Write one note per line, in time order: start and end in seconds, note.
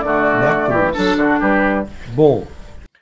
0.00 0.71 D3
0.00 0.94 A3
0.00 0.69 F#4
0.00 0.91 D5
0.69 0.94 E3
0.69 0.92 G4
0.93 1.16 F#3
0.93 1.85 D4
0.93 1.16 A4
0.93 1.40 A4
1.16 1.39 D3
1.16 1.39 F#4
1.39 1.86 G3
1.39 1.84 G4
1.39 1.86 B4